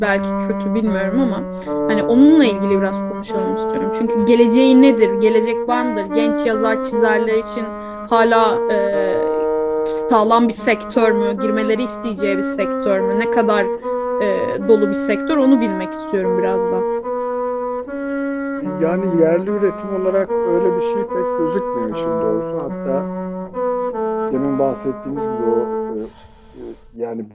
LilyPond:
\new Staff \with { instrumentName = "bassoon" } { \time 4/4 \tempo 4 = 74 g4 fis4 d4 g4 | a4 ais2 dis'8 d'8 | c'8 ais8 gis4 ais4 dis4~ | dis4 gis8 ais8 c'8 gis8 cis'8 c'8 |
ais4 b4 cis'4 dis'4 | ais4 b4 cis'4 fis4 | gis4 ais4 b4 e4 | fis4 b8 a8 gis4 a4 | }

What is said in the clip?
belki kötü bilmiyorum ama hani onunla ilgili biraz konuşalım istiyorum. Çünkü geleceği nedir? Gelecek var mıdır? Genç yazar çizerler için hala e, sağlam bir sektör mü? Girmeleri isteyeceği bir sektör mü? Ne kadar e, dolu bir sektör onu bilmek istiyorum biraz da. Yani yerli üretim olarak öyle bir şey pek gözükmüyor işin doğrusu. Hatta demin bahsettiğimiz gibi o e, e, yani